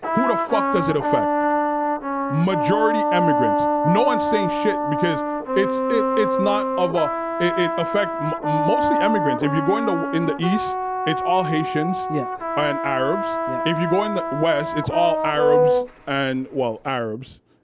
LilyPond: \new Staff \with { instrumentName = "trombone" } { \time 4/4 \tempo 4 = 121 e'4 cis'4 d'2 | cis'4 d'2.~ | d'2. c'4~ | c'2 e'2~ |
e'4 d'2 cis'4~ | cis'4 fis'2.~ | fis'4 e'2.~ | e'2 dis'4 b4 | }